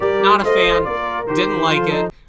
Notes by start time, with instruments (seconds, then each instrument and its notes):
0.00 tuba G3, trombone G4, horn A#4, trumpet D5
0.40 tuba A3, trombone F4, horn C5, trumpet D#5
0.84 tuba A#3, horn A#4, trumpet D5
1.27 tuba D#3, trombone G4, trumpet C5
1.69 tuba F3, trombone F4, horn A4
1.90 trombone D#4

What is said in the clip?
not a fan, didn't like it